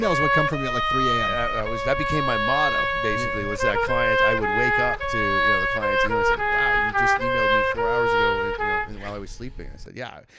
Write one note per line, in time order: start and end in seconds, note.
0.00 0.51 C#5
0.51 1.62 D#5
1.64 3.58 C#5
3.58 3.72 C5
3.73 3.87 A#4
3.87 4.41 C5
4.41 4.96 G#4
4.99 5.81 C#5
5.81 6.08 C5
6.09 6.37 A#4
6.37 6.93 G#4
6.93 7.19 G4
7.19 7.74 C5
7.76 8.58 A#4
8.58 8.86 G#4